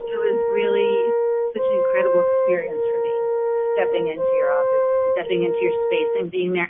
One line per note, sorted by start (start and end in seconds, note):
0.00 1.55 A#4
1.55 2.60 C5
2.60 4.16 A#4
4.16 5.21 C5
5.22 6.27 A#4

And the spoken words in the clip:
It was really such an incredible experience for me, stepping into your office, stepping into your space, and being there.